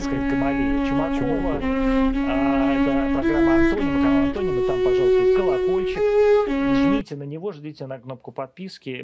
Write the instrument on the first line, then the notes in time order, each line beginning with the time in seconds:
viola
0.00 C#4
1.60 C4
2.14 C#4
3.22 E4
3.78 C#4
4.35 F#4
5.94 G#4
6.47 C#4